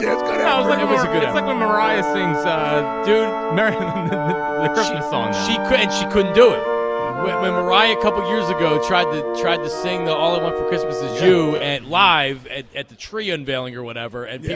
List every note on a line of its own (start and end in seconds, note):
0.00 0.28 B3
0.00 1.01 D4
0.00 0.51 F#4
0.00 0.54 D5
0.29 0.53 A3
0.52 1.00 G3
0.52 1.03 B4
0.52 1.55 E5
1.00 1.26 A3
1.00 1.51 C#4
1.00 5.11 A4
1.30 1.55 G3
1.55 1.79 F#3
1.55 2.57 D4
1.55 2.52 F#5
1.79 2.04 E3
2.04 2.54 D3
2.52 4.06 A3
2.52 4.08 C#4
2.52 4.04 E5
4.07 5.10 D3
4.07 6.11 D4
4.07 5.09 F#5
5.10 6.37 G3
5.10 7.14 A#4
5.10 6.12 G5
6.11 6.62 G4
6.11 7.12 D5
6.37 6.63 A3
6.63 7.14 A#3
6.63 9.17 F4
7.12 7.63 A3
7.12 7.65 C5
7.12 7.63 F5
7.63 9.67 A#3
7.63 9.18 A#4
7.63 9.70 D5
9.19 11.74 A#3
9.19 9.69 F4
9.70 11.74 D#3
9.70 11.73 F#4
9.70 11.73 D#5